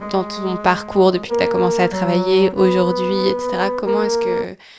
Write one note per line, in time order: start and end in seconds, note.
0.00 1.25 G#3
1.29 1.90 A#3
1.90 2.54 F#3
2.54 3.82 B3
3.85 4.44 A#3